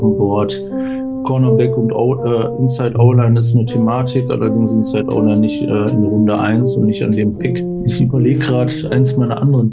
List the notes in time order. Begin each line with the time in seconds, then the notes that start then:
0.00 G3
0.70 C4
1.43 A3
2.16 A#3
2.94 A#2
3.67 B3
4.41 C4
5.13 D4
5.87 D#4
6.59 G3
7.37 F3
8.12 D#3
8.87 G#3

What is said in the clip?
dem Board. Cornerback und o äh, Inside O-Line ist eine Thematik, allerdings Inside O-Line nicht äh, in Runde 1 und nicht an dem Pick. Ich überlege gerade eins meiner anderen